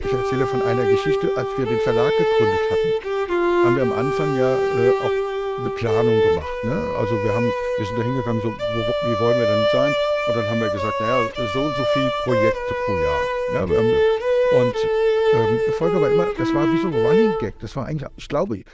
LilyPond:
\new Staff \with { instrumentName = "violin" } { \time 4/4 \tempo 4 = 110 g'2. a'4~ | a'4. g'8 f'4 g'4~ | g'2~ g'8. a'4 b'16~ | b'2.~ b'8. d''16~ |
d''2.~ d''8. cis''16~ | cis''8. d''4.~ d''16 c''8 b'4~ | b'4 a'4 b'4 a'4~ | a'4 gis'4 e'4 a'4 | }